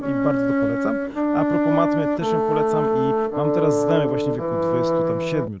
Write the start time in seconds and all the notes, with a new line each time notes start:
0.00 C#4
1.14 D4
2.20 A3
3.31 D3
4.37 E3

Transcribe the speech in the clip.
i bardzo to polecam. A propos matmy też ją polecam i mam teraz znajomych właśnie w wieku 20, tam 7,